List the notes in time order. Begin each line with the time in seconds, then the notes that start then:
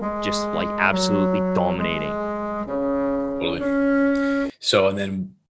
0.00 G#3
0.90 F#3
1.77 G#3
2.66 C#3
3.58 C#4